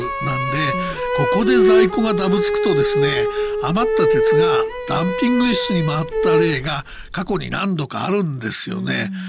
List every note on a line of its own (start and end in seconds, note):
0.00 0.94 C#5
0.95 1.41 B4
1.41 1.88 F#4
1.88 3.75 G#4
3.76 4.69 A4
4.69 6.10 B4
6.10 6.57 A4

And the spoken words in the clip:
なんで、ここで在庫がダブつくとですね、余った鉄がダンピング輸出に回った例が過去に何度かあるんですよね。